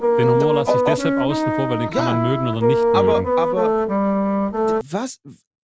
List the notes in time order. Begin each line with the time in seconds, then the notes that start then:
0.00 A#3
0.64 B3
0.96 C#4
1.27 D#4
1.92 E4
2.60 A#3
3.23 B3
3.55 A3
3.87 G3
4.51 A3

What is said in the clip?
den Ja, Humor lasse ich deshalb außen vor, weil den kann Ja. man mögen oder nicht Aber, mögen. aber was,